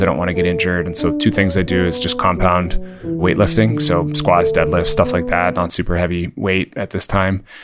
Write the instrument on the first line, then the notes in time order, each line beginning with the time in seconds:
tuba
0.00 B3
0.32 A3
0.98 D4
1.32 C#4
1.68 B3
2.34 F#3
3.03 E3
3.67 D3
4.35 A3
5.02 B3